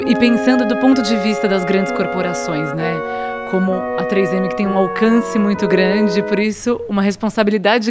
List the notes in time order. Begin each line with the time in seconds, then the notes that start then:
0.00 C4 G#4 D#5 G#5
0.91 C#4 C#5 F5
1.86 B3
2.77 A#3 F#4 F#5
3.69 B3 B4 D#5
4.62 F#3 A#4 C#5
5.10 E4
5.53 G#3 D#4 G#4 B4